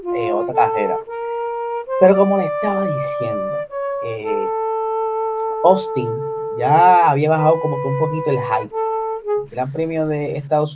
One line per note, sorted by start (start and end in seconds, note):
0.00 0.50 F4
0.50 1.03 A4
1.06 1.85 A#4
1.86 2.11 C5
2.11 3.67 D5
3.67 4.19 C#5
4.19 7.34 A4
7.34 8.66 B4
8.70 9.21 A4
9.21 9.47 G#4